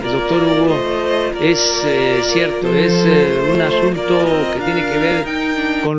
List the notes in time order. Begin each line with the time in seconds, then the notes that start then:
0.00 A#3 F4 A#4 D5
0.67 A3 C5 D#5
1.32 A#3 A#4 D5
2.61 F3 A4 C5
3.28 A3 C5
3.92 A#3 A#4 D5
4.26 C4 D#5
4.56 D4 F5
5.23 D#4 G5
5.55 D4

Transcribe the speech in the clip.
el doctor Hugo es cierto, es un asunto que tiene que ver con